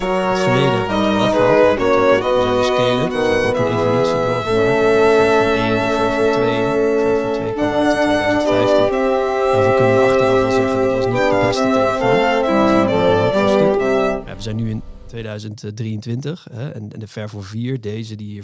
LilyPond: <<
  \new Staff \with { instrumentName = "violin" } { \time 4/4 \tempo 4 = 135 cis''2 dis''4 b'4 | cis''4 dis''2 fis''4 | e''1~ | e''1~ |
e''4 fis''2 d''4 | e''1~ | e''4 g''8 f''8 e''4 f''4 | e''4 d''2 e''4 | }
  \new Staff \with { instrumentName = "violin" } { \time 4/4 ais'2. gis'4 | fis'1 | gis'2 a'2~ | a'1~ |
a'2. g'4~ | g'1~ | g'2. a'4 | e'4 a'4 g'2 | }
  \new Staff \with { instrumentName = "horn" } { \time 4/4 fis'2 dis'2 | cis'4 b2.~ | b2 cis'2~ | cis'1~ |
cis'4 d'2. | c'1~ | c'4 d'4 c'2~ | c'2 b4 g4 | }
  \new Staff \with { instrumentName = "bassoon" } { \time 4/4 fis2 g4 gis4 | ais4 b2 dis4 | e2 a2~ | a1~ |
a4 d'2 b4 | c'1~ | c'4 b4 c'4 a4 | g4 f4 g4 c4 | }
>>